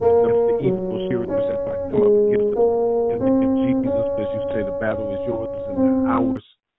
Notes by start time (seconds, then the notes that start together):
0.01 A#3
0.62 F#3
1.28 C#4
1.91 G#3
2.55 A#3
3.20 C4
3.85 C#4
5.76 C4